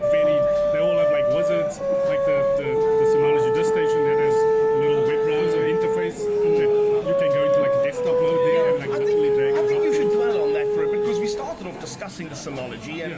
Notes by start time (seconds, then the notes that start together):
0.00 D5
1.77 C#5
2.62 A4
6.16 G#4
7.03 C#5
7.93 B4
8.84 G#4